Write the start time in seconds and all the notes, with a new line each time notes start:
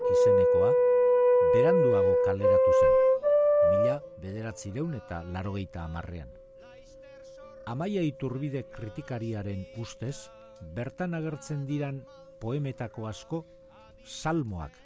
0.00 B4
2.40 C5
3.22 D5
4.00 C5